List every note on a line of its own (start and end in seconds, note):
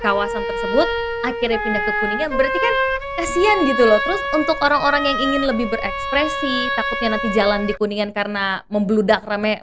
0.00 1.51 A#4
1.51 2.26 G#4
2.30 3.00 C5
3.00 4.71 C#5
4.72 5.48 D#5
5.49 7.77 C#5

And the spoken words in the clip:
kawasan tersebut, akhirnya pindah ke Kuningan, berarti kan kasihan gitu loh. Terus untuk orang-orang yang ingin lebih berekspresi, takutnya nanti jalan di Kuningan karena membludak rame